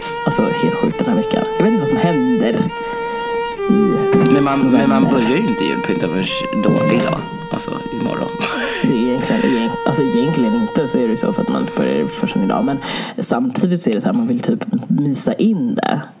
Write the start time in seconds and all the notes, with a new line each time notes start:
0.00 A#4
0.91 A4
2.68 A#4
3.57 G4
4.47 A#4
6.27 C5
7.17 A#4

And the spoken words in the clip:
Alltså helt sjukt den här veckan. Jag vet inte vad som händer i men, man, men man börjar ju inte julpynta förrän då, idag. Alltså imorgon. Det är egentligen, egent- alltså egentligen inte så är det ju så för att man börjar förrän idag. Men samtidigt så är det så här man vill typ mysa in det.